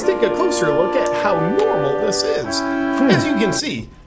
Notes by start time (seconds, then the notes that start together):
0.00 A#3 D4 F4 D5
1.24 B3 G4
2.42 C#4 E4 G5